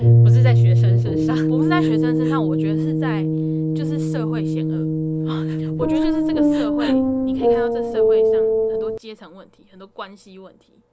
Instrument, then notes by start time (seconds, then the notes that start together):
tuba
0.00 A#2
1.06 D#3
5.81 D#4
6.34 D4
6.86 C4
7.40 A#3
7.93 A3